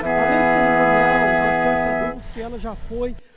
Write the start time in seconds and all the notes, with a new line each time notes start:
0.00 E3 B3 G#4 E5